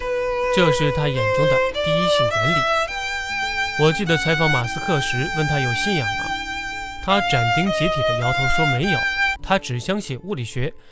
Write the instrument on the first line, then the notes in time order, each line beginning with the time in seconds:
violin
0.00 B4
1.14 C5
1.74 D5
2.31 E5
2.87 G5
4.06 F#5
4.63 G5
7.09 F5
7.66 D#5
8.21 F5
8.82 G5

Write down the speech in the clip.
这是他眼中的第一性原理。我记得采访马斯克时问他有信仰吗？他斩钉截铁地摇头说没有，他只相信物理学，